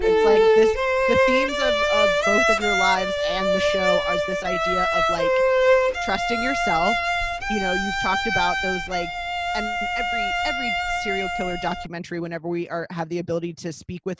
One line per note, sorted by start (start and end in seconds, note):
0.01 0.75 A4
0.75 1.48 C5
1.48 2.22 D5
2.22 2.59 E5
2.60 2.96 F5
2.96 4.44 D5
4.44 5.17 E5
5.17 5.91 C5
5.94 7.40 F5
7.40 8.88 G5
8.91 11.87 F5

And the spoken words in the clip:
It's like this. The themes of of both of your lives and the show are this idea of like trusting yourself. You know, you've talked about those like and every every serial killer documentary whenever we are have the ability to speak with